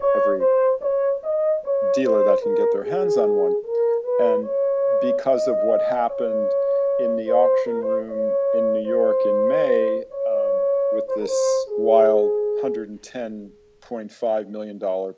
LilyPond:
\new Staff \with { instrumentName = "horn" } { \time 4/4 \tempo 4 = 149 cis''4 c''4 cis''4 dis''4 | cis''4 c''4 ais'4 gis'4~ | gis'4 ais'4 b'4 cis''4~ | cis''4 dis''2 cis''4~ |
cis''2 c''4 ais'8 c''8 | cis''2 c''2~ | c''4 cis''2~ cis''8 c''16 ais'16 | c''4 gis'2. | }